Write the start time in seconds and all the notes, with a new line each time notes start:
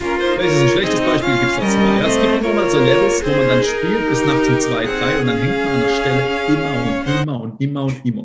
0.00 A#3 C#4 F4 A#4
0.18 D#4 C5
0.40 F4 A#4 C#5
0.81 C4 D#4 G#4 D#5
1.02 F#4
1.20 C#4 F4 F5
1.59 G3 A#4 D#5
2.00 A3 C4 C5
2.41 A#3 F4 A#4 C#5
3.19 C4 D#4 G#4 C5
3.43 C#4
3.63 D#4 A#4
4.04 G4
4.82 C4 G#4 F#5
5.22 C#4 F5
6.83 C#5
7.05 D#4 C5 F#5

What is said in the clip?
Vielleicht ist es ein schlechtes Beispiel, gebe es trotzdem mal. Ja, es gibt immer mal so Levels, wo man dann spielt bis nachts um zwei, drei und dann hängt man an der Stelle immer und immer und immer und immer